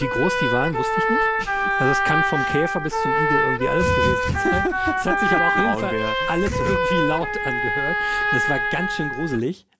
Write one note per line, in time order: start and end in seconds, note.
0.00 0.72 B4
0.73 1.45 A4
1.45 2.90 G4
2.91 3.59 A4
3.59 4.31 B4
4.33 4.69 G4
4.70 5.05 F#4
5.05 5.77 G4
5.77 6.49 C5
6.51 7.21 B4
7.21 9.38 G#4